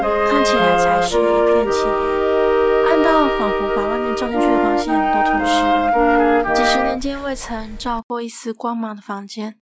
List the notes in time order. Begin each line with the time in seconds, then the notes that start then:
0.00 G#3 G#4 C5 D#5
0.55 F3 F5
1.09 A#3 F4 A#4 D5
1.62 D#3 G4 D#5
4.31 D4 F4 F5
4.84 D#4 G5
5.37 G#3 C5 F5
5.92 A#3 D4 A#4
6.18 G#4
6.43 D#3 A#3 G4 D#5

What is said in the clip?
看起来才是一片漆黑，暗到仿佛把外面照进去的光线都吞噬了。几十年间未曾照过一丝光芒的房间，